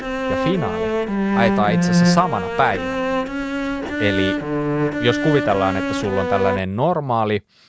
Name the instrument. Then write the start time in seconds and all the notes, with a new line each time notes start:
cello
0.00 C4
0.55 A3
1.07 G3
1.66 F3
2.19 A#3
2.75 C4
3.27 C#4
3.89 D4
4.40 D3
4.92 D4
5.52 C#4
6.04 B3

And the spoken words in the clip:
ja finaali ajetaan itse asiassa samana päivänä. Eli jos kuvitellaan, että sulla on tällainen normaali